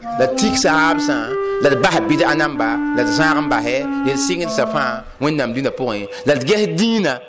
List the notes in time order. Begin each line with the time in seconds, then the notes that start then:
0.00 A#3
0.30 C4
0.62 D4
1.25 G4
1.88 E4
2.51 D4
3.76 C#4
4.39 A3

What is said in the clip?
la tik sahabsã la d bas bɩd-a namba la d zãag n basɛ yel sɩngdsã fãa wẽnnaam dĩnã pʋgẽ la d ges dĩinã